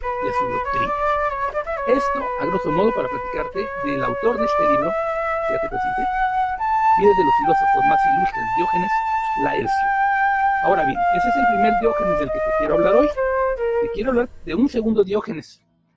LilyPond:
\new Staff \with { instrumentName = "flute" } { \time 4/4 \tempo 4 = 137 b'4. cis''8 d''4 cis''8 d''16 e''16 | cis''4 b'2. | cis''2 d''4 e''4~ | e''4 fis''2 a''4 |
ais''4 g''2 a''4~ | a''2 g''2~ | g''4 f''2 d''4 | dis''4 d''4 c''4 ais'4 | }